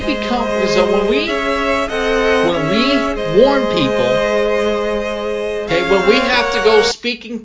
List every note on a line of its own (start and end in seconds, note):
0.00 1.27 G#3
0.00 1.88 G#4
0.00 1.26 C5
0.00 1.26 D#5
1.26 1.90 C#4
1.26 1.87 C#5
1.26 1.89 E5
1.87 2.52 C4
1.87 2.51 A4
1.87 2.51 D#5
1.87 2.52 F#5
2.52 3.16 C#4
2.52 6.31 G#4
2.52 3.15 C#5
2.52 3.16 E5
3.15 5.68 G#3
3.15 5.68 C5
3.15 5.67 D#5
5.67 6.00 C#4
5.67 6.91 C#5
5.67 6.30 F5
6.00 6.32 C4
6.31 6.91 A#3
6.31 6.91 A#4
6.31 6.91 F#5